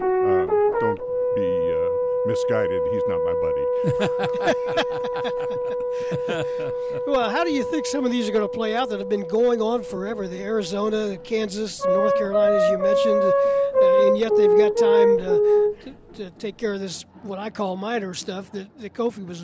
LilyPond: \new Staff \with { instrumentName = "horn" } { \time 4/4 \tempo 4 = 122 fis'4 gis'8 ais'8 b'2~ | b'1~ | b'1~ | b'1~ |
b'1~ | b'1 | cis''4 dis''4 cis''2 | c''4 gis'4 ais'4 gis'4 | }